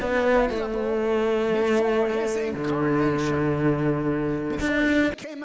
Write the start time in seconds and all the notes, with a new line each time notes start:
0.00 B3
0.49 A3
2.53 D3
4.60 D4